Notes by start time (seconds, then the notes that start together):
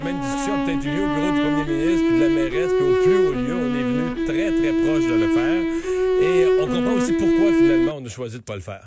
0.00 C#4
0.85 D4
1.67 E4
2.50 F#4
3.32 B3
4.16 E4
5.83 F#4
6.66 B3
7.07 E4